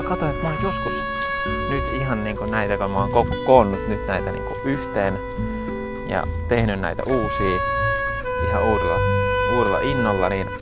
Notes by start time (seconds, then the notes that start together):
0.00 C#5
2.35 B4
7.09 C#5
8.23 B4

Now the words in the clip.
mä katsoin, että mä oon joskus nyt ihan niin kuin näitä, kun mä oon ko- koonnut nyt näitä niin kuin yhteen ja tehnyt näitä uusia ihan uudella, uudella innolla, niin